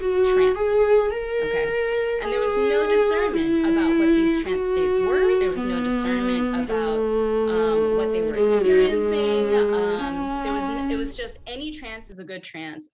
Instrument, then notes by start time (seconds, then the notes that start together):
viola
0.00 F#4
0.55 G#4
1.11 A#4
2.22 G#4
3.33 E4
4.45 F#4
5.55 B3
6.68 A3
8.34 G#3
8.61 F#3
8.88 G#3
9.98 C#4